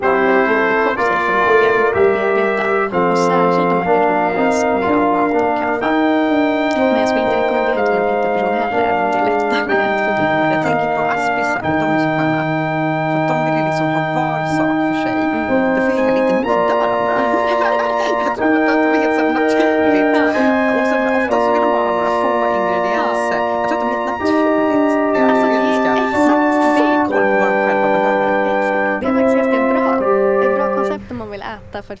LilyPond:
<<
  \new Staff \with { instrumentName = "trumpet" } { \time 4/4 \tempo 4 = 62 c''4 d''4 e''4 f''4~ | f''2 g''2 | f''2 g''4 f''4 | g''1~ |
g''8 gis''8 ais''2 g''4~ | g''4 gis''4 ais''2~ | ais''2 a''2 | g''2 e''4 d''4 | }
  \new Staff \with { instrumentName = "horn" } { \time 4/4 g'8 a'8 ais'2 a'4 | ais'2. c''4~ | c''4 ais'2.~ | ais'1 |
c''4 d''2 ais'4 | dis''2 d''2~ | d''4 dis''2 d''4 | b'2 c''2 | }
  \new Staff \with { instrumentName = "trombone" } { \time 4/4 e'4 f'4 g'4 c'4 | d'8 dis'8 f'8 d'8 dis'2~ | dis'4 d'4 dis'4. d'8 | dis'1~ |
dis'4 f'2 dis'4 | ais'4 c''4 f'2~ | f'4 g'2 fis'4 | d'2 e'8 f'8 g'4 | }
  \new Staff \with { instrumentName = "tuba" } { \time 4/4 c'4 ais8 a8 g4 f4 | ais8 c'8 d'8 ais8 dis'8 d'8 c'8 ais8 | gis4 ais8 gis8 g8 dis8 ais4 | dis2. dis'4 |
c'4 ais2 dis'4~ | dis'8 d'8 c'4 ais2~ | ais4 dis'8 d'8 c'4 d'4 | g2 c'4 g4 | }
>>